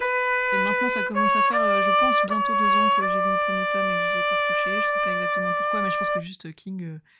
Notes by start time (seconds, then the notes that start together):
0.00 B4
1.14 C#5
1.52 D5
2.29 C#5
3.01 D5